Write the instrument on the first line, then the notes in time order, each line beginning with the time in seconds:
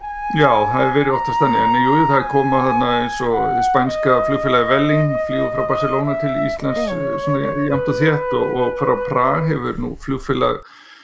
flute
0.00 G#5
1.10 A#5
2.17 G#5
3.30 F#5
3.85 D#5
6.03 E5
6.61 D#5
6.87 C#5
7.69 B4